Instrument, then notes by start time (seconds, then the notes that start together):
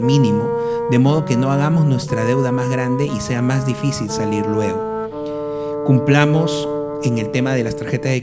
bassoon
0.00 A#3
1.04 F#3
2.06 B3
3.06 G#3
4.06 A3
5.09 D3